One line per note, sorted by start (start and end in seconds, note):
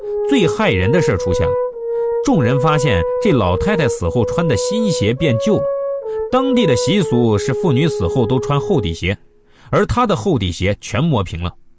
0.00 0.57 G#4
0.59 1.15 A#4
1.15 1.72 B4
1.72 2.28 A#4
2.28 3.42 B4
3.43 4.00 A#4
4.02 5.16 B4
5.16 6.02 C#5
6.02 6.30 A4
6.30 6.99 B4
6.99 7.27 A4
7.27 8.99 G#4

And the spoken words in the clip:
最害人的事出现了，众人发现这老太太死后穿的新鞋变旧了。当地的习俗是妇女死后都穿厚底鞋，而她的厚底鞋全磨平了。